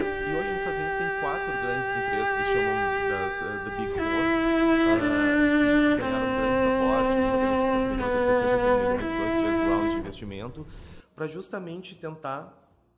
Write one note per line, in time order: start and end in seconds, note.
0.00 3.98 G4
3.98 4.98 E4
5.00 6.00 D4
6.00 7.99 C4
7.99 8.99 B3
9.00 10.00 E4